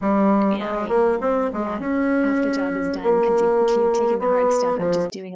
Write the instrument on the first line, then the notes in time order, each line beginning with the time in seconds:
bassoon
0.01 G3
0.58 G#3
0.88 A#3
1.21 C4
1.53 G#3
1.79 C#4
3.03 A#3
4.19 B3
4.78 F3